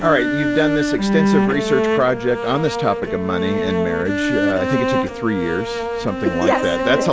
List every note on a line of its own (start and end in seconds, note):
0.00 0.98 D4
0.98 1.49 G3
1.53 2.01 A3
2.01 3.02 A#3
3.05 4.06 A3
4.06 4.56 D4
4.56 5.07 C4
5.07 6.08 A#3
6.08 7.10 C4